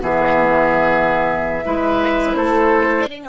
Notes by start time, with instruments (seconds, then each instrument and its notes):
0.00 bassoon E3, clarinet B3, oboe G#4, flute E5
1.64 bassoon G#3, clarinet E4, oboe B4
2.35 bassoon A3, oboe A4, flute C5